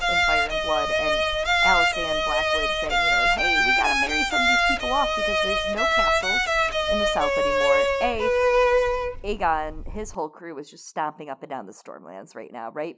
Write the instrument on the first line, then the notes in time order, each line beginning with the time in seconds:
violin
0.00 F5
0.49 D#5
1.44 F5
1.92 D#5
2.89 F5
3.38 G5
3.84 G#5
4.08 G5
4.30 F5
4.79 D#5
5.77 E5
6.22 F#5
6.46 E5
6.71 D#5
7.19 C#5
8.18 B4